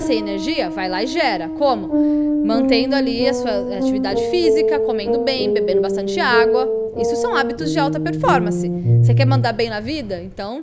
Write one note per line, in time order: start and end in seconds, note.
0.00 1.89 D#4
1.89 2.51 D4
2.51 3.15 C4
3.18 3.78 B3
3.78 4.10 C4
4.12 4.40 A#3
4.40 5.04 A3
5.05 5.37 A#3
5.38 5.69 G#3
5.69 6.30 G3
6.30 6.93 A3
6.95 7.58 A#3
7.58 8.21 D#3
8.24 8.83 F3
8.83 9.46 A#2